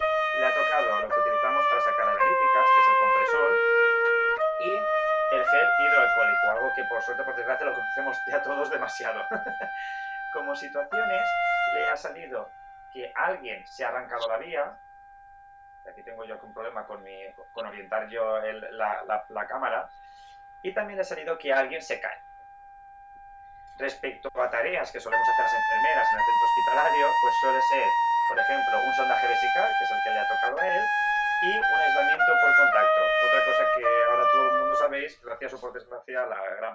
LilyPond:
\new Staff \with { instrumentName = "trumpet" } { \time 4/4 \tempo 4 = 55 dis''4 d''4 c''4 ais'4 | dis''4 f''4 g''2~ | g''2 f''4 g''4~ | g''1~ |
g''1~ | g''2. a''4 | ais''2 g''2 | gis''4 g''8 f''8 dis''4 d''4 | }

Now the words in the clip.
le ha tocado lo que utilizamos para sacar analíticas, que es el compresor, y el gel hidroalcohólico, algo que por suerte, por desgracia, lo conocemos ya todos demasiado. Como situaciones, le ha salido que alguien se ha arrancado la vía, aquí tengo yo un problema con, con orientar yo la, la cámara, y también le ha salido que alguien se cae. Respecto a tareas que solemos hacer las enfermeras en el centro hospitalario, pues suele ser, por ejemplo, un sondaje vesical, que es el que le ha tocado a él, y un aislamiento por contacto. Otra cosa que ahora todo el mundo sabéis, gracias o por desgracia a la gran